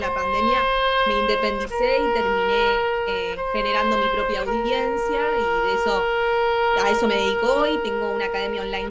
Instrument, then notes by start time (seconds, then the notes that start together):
oboe
0.00 C5
1.70 A#4
3.36 C5
4.45 A#4